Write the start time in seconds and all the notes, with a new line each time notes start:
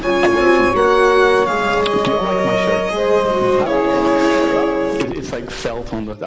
0.00 C#3 F4 C#5 G#5
0.38 C4
0.72 A#3 F#4 F#5
1.45 G#3 G#4 F5
1.84 D#5
2.19 F#3 A#4
2.89 G#3 G#4
2.95 C5
3.30 F#4
3.65 C#3 E4 G#4 C#5